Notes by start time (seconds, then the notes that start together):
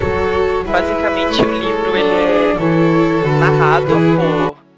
0.00 F#3 F#4 A4 C#5
0.64 G#3 E4 B4 E5
1.29 A3 C#5
1.62 G#3 A4
1.92 F#3 D4 D5
2.26 G#4
2.56 E3 E4 A4 C#5
3.22 D3 F#4 B4
3.86 E3 E4 G#4
4.19 D4 F#4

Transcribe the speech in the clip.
basicamente o livro ele é narrado por